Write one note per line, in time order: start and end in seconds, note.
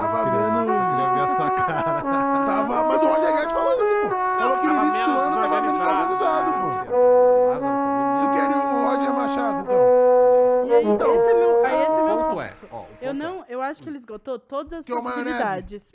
0.00 0.67 E4
0.67 1.70 F#4
1.71 2.02 E4
2.02 2.71 C#4
2.75 3.42 D#4
3.42 3.77 E4
3.78 4.10 G#4
4.10 6.86 F#4
6.89 7.58 B3
7.58 9.65 C#4
9.65 10.66 B3
10.66 10.82 A#3
10.82 10.99 G#3
11.01 11.69 A#3
11.69 12.38 D#4